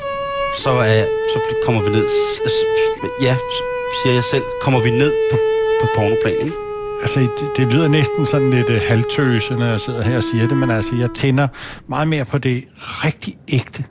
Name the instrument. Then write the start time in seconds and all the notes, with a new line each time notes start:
violin
0.00 C#5
0.62 A4
1.78 G#4
2.38 A4
2.98 B4
4.71 A4
6.48 G#4
10.02 E4